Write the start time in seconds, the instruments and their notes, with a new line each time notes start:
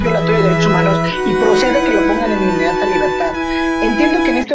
0.00 cello E3, viola G#4, violin B4 E5
1.10 cello D#4, viola F#4, violin F#5
1.66 viola E4
2.22 viola F#4, violin A5
3.34 viola E4, cello E4, violin G#5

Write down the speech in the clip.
violatorio de derechos humanos y procede que lo pongan en inmediata libertad. Entiendo que en este